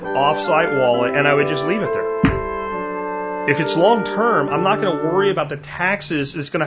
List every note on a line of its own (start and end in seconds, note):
0.00 0.91 G3
0.00 0.91 D4
0.00 0.45 B4
0.00 0.44 G5
0.44 0.89 A4
0.44 0.88 F5
0.89 1.36 C4
0.89 2.70 E4
0.89 1.78 G4
0.89 1.37 E5
1.36 1.81 B3
1.36 1.82 D5
1.78 2.26 A3
1.78 4.02 A4
1.84 3.61 C5
2.27 2.71 G3
2.70 3.60 F#3
2.70 5.39 D4
3.60 4.49 G3
3.60 4.46 A#4
4.07 4.94 G4
4.46 5.40 D3
4.46 5.36 A4
4.94 5.39 F#4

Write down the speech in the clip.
offsite wallet. And I would just leave it there. If it's long term, I'm not going to worry about the taxes it's going to